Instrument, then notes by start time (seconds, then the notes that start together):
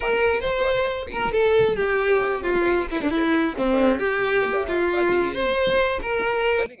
violin
0.00 A#4
0.40 C5
1.12 A#4
1.32 A4
1.76 G4
2.42 F4
2.90 E4
3.01 D4
3.10 E4
3.57 C4
3.99 G4
4.68 F4
5.33 C5
6.01 A#4